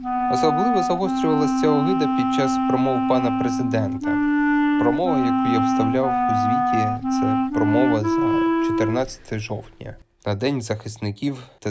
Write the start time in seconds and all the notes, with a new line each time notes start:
0.00 B3
1.01 C4
4.01 D4
5.01 C4
5.99 B3
7.00 C4
7.49 D4
8.00 E4